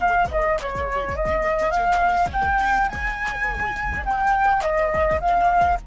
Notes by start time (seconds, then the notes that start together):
0.00 F5
0.31 D#5
0.61 C#5
1.15 D#5
1.70 F5
2.32 G5
2.88 G#5
4.05 G5
4.61 D#5
5.20 F5